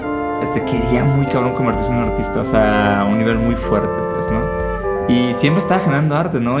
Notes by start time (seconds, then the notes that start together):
0.00 D4 F4 A4 F5
0.59 C4 E4
1.21 B3 D4 G4
1.79 G3
2.40 C4 E5
3.02 E4 C5
3.60 F3 A4 D5
4.79 G3 G4 B4
5.42 F4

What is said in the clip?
este, quería muy cabrón convertirse en un artista, o sea, a un nivel muy fuerte, pues, ¿no? Y siempre estaba generando arte, ¿no?